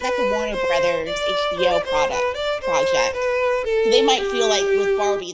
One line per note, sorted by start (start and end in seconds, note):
0.00 0.51 B4
0.51 1.03 C5
1.06 1.57 D5
1.57 1.70 C5
1.70 1.83 D5
1.85 2.10 C5
2.10 2.34 B4
2.34 2.60 D5
2.61 3.13 C5
3.13 3.64 B4
3.64 4.16 A4
4.17 5.22 G4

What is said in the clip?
that's a Warner Brothers HBO product project. So they might feel like with Barbie